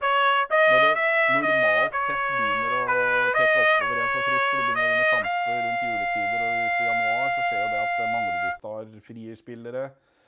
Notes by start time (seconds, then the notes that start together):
0.01 C#5
0.50 D#5
0.95 E5
1.42 D#5
1.92 C#5
2.87 B4
3.34 D#5
3.80 C#5
4.75 D#5
5.23 F5